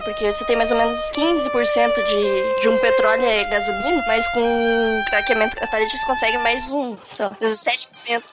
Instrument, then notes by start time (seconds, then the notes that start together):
violin
0.00 D#5
1.13 D5
2.22 C5
3.35 F5
4.43 G5
5.56 A5